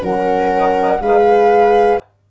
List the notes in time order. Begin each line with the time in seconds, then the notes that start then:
0.00 F#3 C#4 A#4 F#5
1.00 G#3 G#4 B4 F5